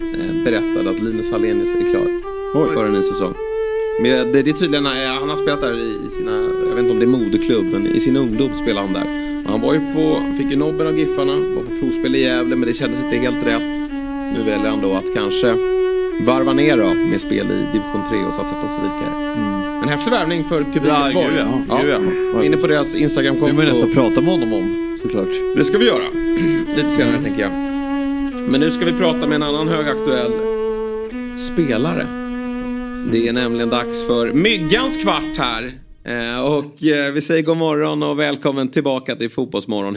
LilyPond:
\new Staff \with { instrumentName = "viola" } { \time 4/4 \tempo 4 = 54 e'4 f'4 g'4 a'4 | g'4. fis'4 e'4 d'8~ | d'8 cis'4 fis'4 e'4 d'8~ | d'8 cis'4 fis'4 e'4 d'8~ |
d'2~ d'8 cis'4 fis'8~ | fis'8 e'2 fis'4 e'8 | d'8 cis'4 b4 a4. | b2 ais4 dis'4 | }